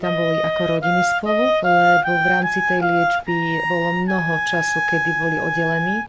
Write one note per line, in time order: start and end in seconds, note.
0.02 0.81 D#5
0.81 1.22 F5
1.24 1.63 D#5
1.63 2.03 F5
2.03 2.42 G5
2.42 2.80 G#5
2.80 3.21 F5
3.26 4.06 A#5
4.06 6.07 G#5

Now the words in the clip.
tam boli ako rodiny spolu, lebo v rámci tej liečby bolo mnoho času, kedy boli oddelení,